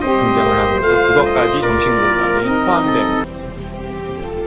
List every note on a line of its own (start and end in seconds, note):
0.00 0.42 C4
0.00 0.81 G4
0.00 1.61 C5
0.00 0.81 D#5
0.42 0.80 A#3
0.80 1.61 A3
0.80 2.43 F4
0.80 1.22 F5
1.25 1.60 D#5
1.60 2.43 A#3
1.60 2.83 A#4
1.60 2.41 D5
2.43 3.24 C4
2.43 3.24 D#4
2.43 3.24 D#5
2.86 3.24 A4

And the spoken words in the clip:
등장을 하면서 그것까지 정신 공간에 포함되는